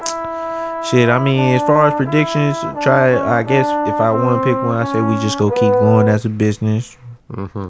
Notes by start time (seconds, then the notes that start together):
0.00 E4
1.35 D4
2.05 E4
2.74 D4
3.09 C#4
3.44 D4
4.09 C4
4.78 C#4
5.48 B3